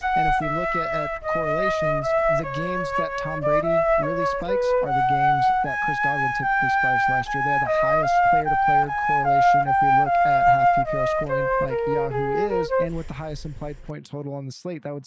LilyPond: \new Staff \with { instrumentName = "flute" } { \time 4/4 \tempo 4 = 149 fis''4 e''2 dis''4~ | dis''4 e''4 cis''2~ | cis''8 d''8 e''4 cis''4 b'4 | fis''2 gis''2 |
g''2 gis''4 dis''4 | f''4 g''4 gis''4 f''4 | g''4 f''2 dis''4 | c''4 ais'4 gis'4 ais'8 c''8 | }